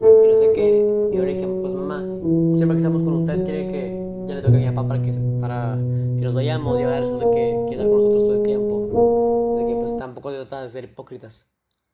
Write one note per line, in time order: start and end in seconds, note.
0.01 0.56 A3
0.56 1.11 G#3
1.11 2.22 F#3
2.22 3.31 E3
3.31 4.42 F#3
4.45 6.66 B2
6.66 7.20 B3
7.20 7.76 A#3
7.78 8.89 G#3
8.93 10.01 A#3